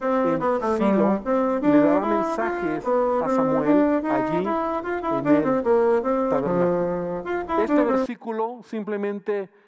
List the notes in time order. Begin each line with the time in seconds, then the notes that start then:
0.00 C4
0.39 B3
0.60 A3
0.79 G3
1.24 C4
1.61 D4
2.01 E4
2.38 F4
2.83 B3
3.23 C4
3.63 D4
4.02 D#4
4.44 E4
4.83 F4
5.02 E4
5.24 D4
5.43 C4
5.63 A#3
6.02 C4
6.44 F3
7.24 F4
7.48 E4
7.67 D4
7.87 C4